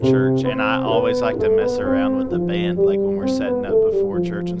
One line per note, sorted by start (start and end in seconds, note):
0.01 0.44 C3
0.44 0.89 C4
0.91 1.37 B3
1.38 1.60 A3
1.60 1.83 B3
1.84 2.29 C4
2.30 2.76 F3
2.76 3.22 G3
3.22 3.45 C4
3.45 3.67 B3
3.69 3.91 A3
3.91 4.13 G3
4.13 4.59 F3